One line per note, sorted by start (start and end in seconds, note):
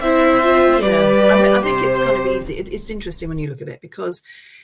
0.00 0.80 C4
0.00 0.43 E4
0.00 0.82 C5
0.00 0.81 E5
0.43 0.82 F4
0.80 1.61 G3
0.80 2.44 G4
0.80 1.63 B4
0.80 1.62 D5
1.62 2.43 C3
1.62 2.43 C5
1.62 2.44 C5